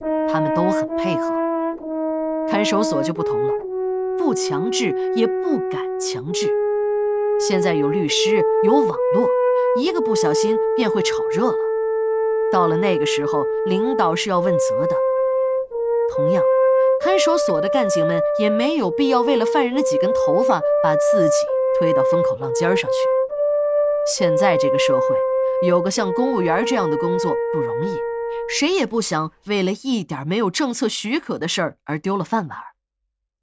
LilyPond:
\new Staff \with { instrumentName = "horn" } { \time 4/4 \tempo 4 = 67 dis'4 e'4 dis'4. gis'8 | fis'2. gis'4~ | gis'4 a'4 b'4 a'4~ | a'1 |
c''4. ais'8 c''4 d''4~ | d''4 ais'4 c''4 d''4 | c''4 ais'8 c''8 d''4 c''4~ | c''4 ais'2. | }